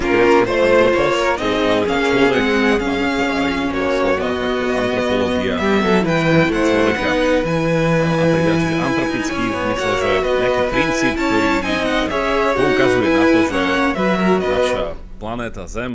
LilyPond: <<
  \new Staff \with { instrumentName = "violin" } { \time 4/4 \tempo 4 = 129 ais'4 c''4 cis''4 dis''4 | f''4 fis''4 f''2 | cis''4 dis''2. | e''4 g''4 fis''2 |
gis''1~ | gis''4 fis''8 e''8 dis''4 gis''4 | a''4 gis''8 fis''8 e''4 fis''4 | gis''4 fis''4 e''4 dis''4 | }
  \new Staff \with { instrumentName = "violin" } { \time 4/4 f'4 c''4. ais'8 gis'4~ | gis'1 | fis'1 | g'8 a'8 b'4 c''4 b'4~ |
b'1 | cis''2 b'2 | cis''4 dis''4 cis''4. b'8~ | b'4 cis''4 b'8 ais'8 b'4 | }
  \new Staff \with { instrumentName = "viola" } { \time 4/4 cis'4 f'2 dis'4 | cis'4 c'4 cis'2~ | cis'4 b2.~ | b4 e'2 dis'4 |
e'1~ | e'4 fis'2 e'4~ | e'4 dis'4 gis'4 fis'4 | e'4 cis'4 fis'2 | }
  \new Staff \with { instrumentName = "cello" } { \time 4/4 ais4 a4 ais4 c'4 | ais4 gis4 cis'2 | ais4 b2. | g8 fis8 e4 a4 b4 |
e2. e'8 dis'8 | cis'8 b8 ais4 b4 e'4 | cis'4 c'4 cis'4 dis'4 | e'4 ais4 fis4 b4 | }
>>